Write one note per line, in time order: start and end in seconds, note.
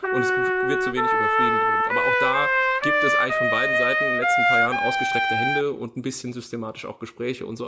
0.02 0.95 F#4
0.95 1.89 A4
1.89 2.33 B4
2.33 2.80 C5
2.81 3.27 D5
3.28 4.21 D#5
4.21 4.68 F5
4.71 5.61 G5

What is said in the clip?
Und es wird zu wenig über Frieden geredet. Aber auch da gibt es eigentlich von beiden Seiten in den letzten paar Jahren ausgestreckte Hände und ein bisschen systematisch auch Gespräche und so.